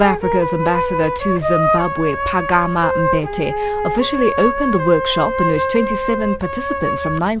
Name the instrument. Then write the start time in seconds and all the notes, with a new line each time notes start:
flute
0.00 G#4
0.21 A#4
0.41 B4
1.19 C#5
1.41 D#5
1.78 C#5
2.81 C5
3.22 G#4
3.99 C#5
4.78 C5
6.41 C#5